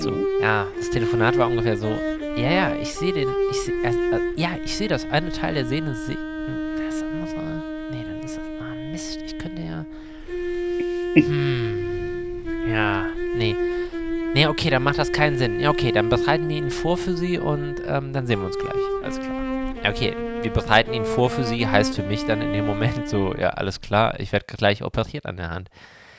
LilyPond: \new Staff \with { instrumentName = "viola" } { \time 4/4 \tempo 4 = 82 g'4 f'4. dis'8 d'4 | g'4 f'4 dis'2~ | dis'1~ | dis'2 f'2~ |
f'4 e'4 f'4 e'4 | f'1~ | f'4 g'4 c'4 ais4~ | ais8 a8 ais8 c'8 d'2 | }